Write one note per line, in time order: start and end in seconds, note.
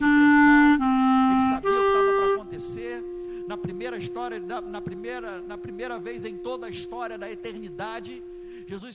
0.00 0.78 D4
0.78 1.58 C4
1.63 2.38 G4
2.38 8.78 F4